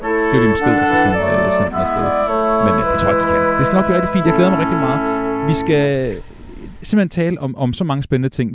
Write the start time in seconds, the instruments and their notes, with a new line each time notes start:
0.00 bassoon A3, clarinet E4, oboe A4, flute C#5
0.58 bassoon D3, clarinet D4, flute F#5
0.87 bassoon E3
1.13 bassoon F#3, clarinet A3, flute D5
1.68 bassoon G#3, clarinet B3, oboe E4, flute E5
2.01 flute D5
2.26 bassoon A3, clarinet A3, flute C#5
2.82 bassoon E3, clarinet G#3, flute B4
4.22 bassoon A2, clarinet C#4, flute A4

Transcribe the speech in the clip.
skriv din besked, og så send, øh, send den afsted. Men øh, det tror jeg ikke, I kan. Det skal nok blive rigtig fint. Jeg glæder mig rigtig meget. Vi skal øh, simpelthen tale om, om så mange spændende ting.